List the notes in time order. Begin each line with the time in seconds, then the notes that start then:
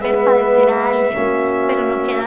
0.00 G#3 B3 B4 E5
1.12 A#3 C#4 F#4